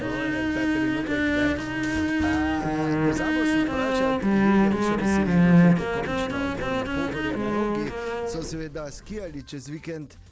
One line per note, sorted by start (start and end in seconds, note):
0.00 1.05 D#4
1.07 1.56 D4
1.56 2.61 D#4
2.64 3.16 D#3
3.16 3.67 D#4
3.67 4.20 C4
4.22 4.72 G3
4.72 4.98 G#3
5.00 5.26 G3
5.26 5.77 F3
5.77 6.03 A#3
6.06 6.30 C4
6.30 6.56 C#4
6.61 6.85 C4
6.85 7.12 C#4
7.12 7.34 D#4
7.34 7.87 G#3
7.88 8.40 A#3